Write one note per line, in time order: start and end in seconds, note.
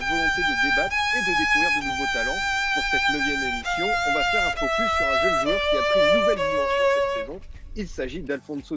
0.00 0.90 G5
0.90 1.81 G#5
1.81 3.62 G5
3.64 4.55 F5
4.56 5.45 E5
5.45 6.36 D5
6.36 7.27 C#5